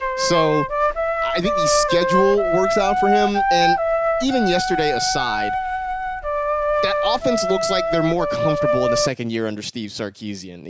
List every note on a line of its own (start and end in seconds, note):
0.00 0.69 C5
0.69 0.92 D5
0.94 1.42 E5
1.43 1.88 D5
1.88 2.35 C5
2.36 2.82 E5
2.82 3.29 F#5
3.33 3.77 G5
3.77 4.24 E5
4.28 6.23 F#5
6.23 7.17 D5
7.20 8.15 E5
8.17 9.08 D5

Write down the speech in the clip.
So, I think the schedule works out for him. And even yesterday aside, that offense looks like they're more comfortable in the second year under Steve Sarkisian.